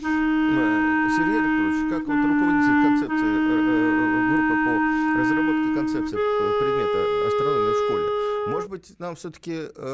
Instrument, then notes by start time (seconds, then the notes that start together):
clarinet
0.00 D#4
2.04 D4
3.06 D#4
6.12 G#4